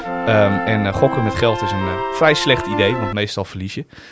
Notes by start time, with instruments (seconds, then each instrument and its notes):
0.00 bassoon F3, clarinet C4, oboe A4, flute F5
0.89 bassoon C4, clarinet E4, oboe C5, flute G5
1.36 bassoon F4, clarinet F4, flute A5
1.78 bassoon E4, clarinet G4, flute A#5
2.25 bassoon F4, clarinet F4, flute A5
2.47 bassoon E4
2.68 bassoon D4, oboe F5
2.89 bassoon C4, oboe E5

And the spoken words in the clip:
Um, en gokken met geld is een vrij slecht idee, want meestal verlies je.